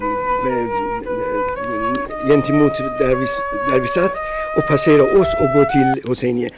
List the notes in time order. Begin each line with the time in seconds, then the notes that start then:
0.00 B4
0.49 A#4
1.05 B4
1.55 C#5
2.07 D#5
3.11 C#5
4.14 D#5
5.18 E5
5.68 F#5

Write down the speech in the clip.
eh, gentemot där vi, där vi satt och passera oss och gå till Hoseinie.